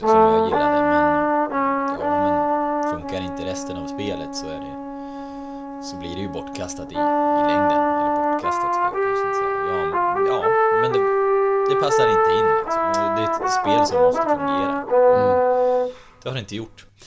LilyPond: \new Staff \with { instrumentName = "trombone" } { \time 4/4 \tempo 4 = 121 a4 d'2 cis'4 | d'2 cis'2~ | cis'1~ | cis'2 d'2~ |
d'4 f'4 g'2 | f'8 g'8 a'4 g'2 | a'4. e'4. fis'8 d'8 | b8 e'16 d'16 cis'4 b2 | }